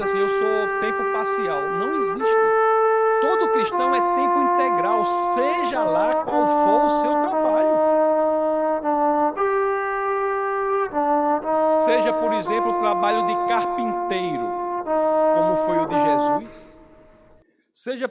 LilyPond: \new Staff \with { instrumentName = "trombone" } { \time 4/4 \tempo 4 = 117 g'1~ | g'16 a'2. f'8.~ | f'2.~ f'16 dis'8.~ | dis'16 d'2 dis'4.~ dis'16~ |
dis'4~ dis'16 d'4 g'4.~ g'16~ | g'4~ g'16 d'4 dis'4.~ dis'16~ | dis'16 f'2.~ f'8.~ | f'4 dis'2 d'4 | }